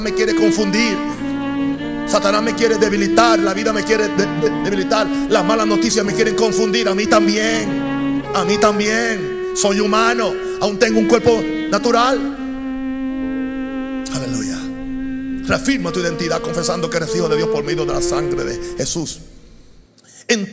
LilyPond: \new Staff \with { instrumentName = "viola" } { \time 4/4 \tempo 4 = 102 fis'8 e'8 d'4 cis'4 d'4~ | d'4 e'4 d'2 | cis'4 d'8 e'8 fis'2 | e'8 dis'8 cis'4 gis'4 fis'4~ |
fis'2~ fis'8 e'8 dis'4 | cis'4 c'2.~ | c'2. ais4~ | ais4 a4 f2 | }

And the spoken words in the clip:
me quiere confundir. Satanás me quiere debilitar, la vida me quiere debilitar, las malas noticias me quieren confundir, a mí también, a mí también. Soy humano, aún tengo un cuerpo natural. Aleluya. Reafirma tu identidad confesando que eres hijo de Dios por medio de la sangre de Jesús. En